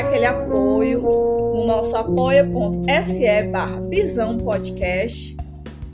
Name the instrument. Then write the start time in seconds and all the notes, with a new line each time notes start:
tuba
0.00 C#4
0.48 C4
1.03 A#3
2.06 F3
3.06 F#3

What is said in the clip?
aquele apoio no nosso apoia.se barra Bisão Podcast,